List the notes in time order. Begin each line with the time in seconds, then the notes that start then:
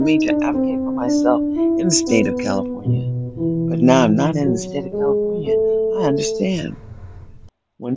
0.00 D#4
0.27 D4
0.53 C4
1.05 D4
1.55 E4
2.07 B3
2.85 B2
3.36 E3
4.44 F#3
4.92 G#3
5.45 A3